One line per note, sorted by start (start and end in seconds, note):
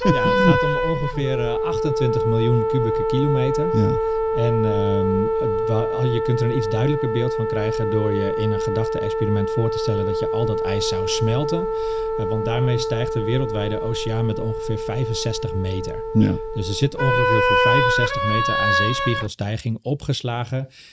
0.00 1.13 B4
1.13 16.98 A4
16.98 18.09 B4
18.09 19.22 C#5